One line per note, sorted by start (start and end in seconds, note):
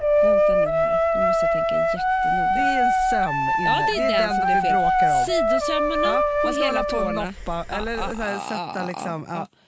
0.00 0.65 D5
0.65 1.95 E5
1.95 3.26 F#5
3.26 3.92 A5
3.94 4.26 E5
4.28 4.44 F#5
4.44 4.60 G5
4.60 5.26 F#5
5.27 5.60 E5
5.60 7.24 D5